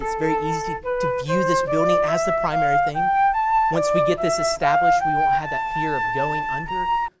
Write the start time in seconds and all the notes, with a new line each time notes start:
0.00 A4
0.83 B4
1.27 C5
1.66 D5
2.07 E5
2.50 F5
2.94 G5
3.33 A5
3.74 D5
4.16 E5
4.60 F5
5.00 G5
5.42 A5
6.66 A#5